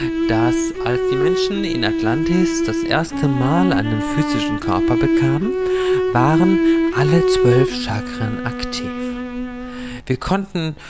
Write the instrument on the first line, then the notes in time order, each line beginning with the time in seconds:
viola
0.00 E4
0.75 F#4
1.54 E4
3.10 C#4
3.83 D4
4.63 E4
5.42 F#4
6.15 E4
6.92 F#4
7.68 B3